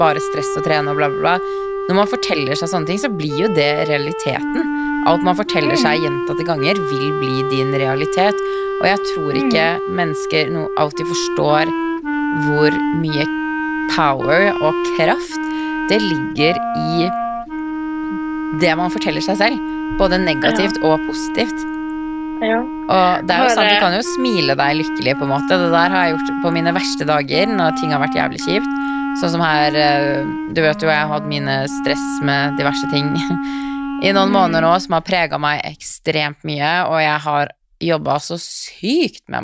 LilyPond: \new Staff \with { instrumentName = "clarinet" } { \time 4/4 \tempo 4 = 55 g'2. a'4 | d'4 f'4 g'2~ | g'2 f'8 e'8 d'4 | dis'4 f'4 dis'4 ais4 |
dis'1~ | dis'2 f'8 dis'8 cis'4~ | cis'4 c'4 cis'4 dis'4 | gis4 cis'2. | }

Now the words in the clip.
bare stress å trene og bla, bla, bla. Når man forteller seg sånne ting, så blir jo det realiteten. Alt man forteller Mm. seg gjentatte ganger, vil bli din realitet. Og jeg tror ikke mennesker no, alltid forstår hvor mye power og kraft det ligger i det man forteller seg selv. Både negativt og positivt. Ja. Og det er jo sant, du kan jo smile deg lykkelig, på en måte. Det der har jeg gjort på mine verste dager, når ting har vært jævlig kjipt. Sånn som her eh, Du vet jo, jeg har hatt mine stress med diverse ting i noen Mm. måneder nå som har prega meg ekstremt mye, og jeg har jobba så sykt med